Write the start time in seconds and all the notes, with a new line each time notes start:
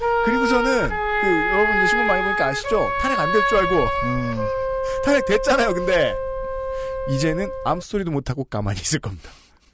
0.00 A#4
0.89 G#4
2.64 C#5
4.36 C5